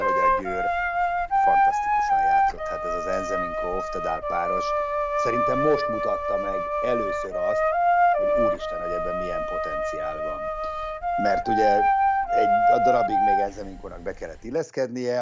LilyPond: \new Staff \with { instrumentName = "flute" } { \time 4/4 \tempo 4 = 142 c''4 f''2 g''4 | gis''4 g''4 dis''2~ | dis''2 d''2~ | d''1~ |
d''4~ d''16 dis''4 f''4 d''8.~ | d''16 dis''2.~ dis''8.~ | dis''2 f''4 g''4~ | g''4 f''2 g''4 | }